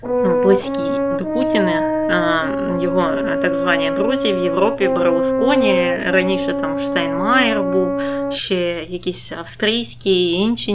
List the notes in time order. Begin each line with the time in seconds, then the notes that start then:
0.03 B3
0.62 C#4
1.21 D#4
2.38 C#4
4.78 C4
5.99 C#4